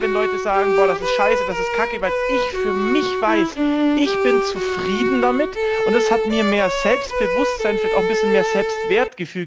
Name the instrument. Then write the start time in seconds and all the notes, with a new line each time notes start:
violin
0.00 F#4
0.53 G4
1.01 B4
1.49 A#4
2.04 B4
2.52 F#4
3.26 E4
3.56 D4
4.04 G4
4.54 F#4
5.54 A4
6.30 D5
6.56 C#5
7.09 B4
7.58 A4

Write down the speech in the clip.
wenn Leute sagen, boah, das ist scheiße, das ist kacke, weil ich für mich weiß, ich bin zufrieden damit und es hat mir mehr Selbstbewusstsein, vielleicht auch ein bisschen mehr Selbstwertgefühl